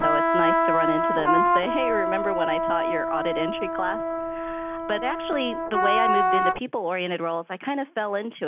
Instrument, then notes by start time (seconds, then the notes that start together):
trombone
0.00 E4
1.25 F4
1.63 E4
5.73 F#4